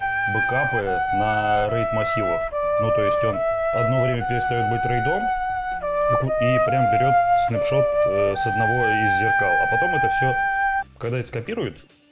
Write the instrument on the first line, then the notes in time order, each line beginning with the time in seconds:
flute
0.00 G5
0.84 F#5
1.67 E5
2.51 D5
3.32 E5
4.18 F#5
5.81 D5
6.25 D#5
6.67 F5
7.52 D5
8.33 G5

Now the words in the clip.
бэкапы на рейд массивах. Ну, то есть он одно время перестает быть рейдом и, и прям берет снапшот э, с одного из зеркал. А потом это все когда это скопирует,